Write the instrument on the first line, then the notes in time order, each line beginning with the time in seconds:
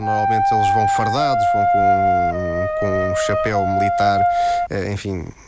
flute
0.00 G5
1.16 F5
2.32 D#5
3.51 F5